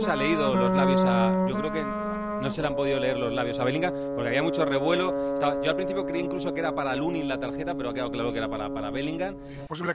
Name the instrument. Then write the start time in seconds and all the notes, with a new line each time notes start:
bassoon
0.00 G#3
0.51 F#3
1.52 G#3
2.57 C#3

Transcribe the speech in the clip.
se ha leído los labios a... Yo creo que no, se le han podido leer los labios a Bellingham porque había mucho revuelo. Estaba, yo al principio creí incluso que era para Lunin la tarjeta, pero ha quedado claro que era para, para Bellingham. Es posible